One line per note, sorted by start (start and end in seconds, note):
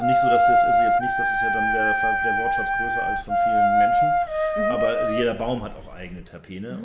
0.00 0.99 F5
0.99 3.24 G5
3.28 4.26 F5
4.26 5.26 D#5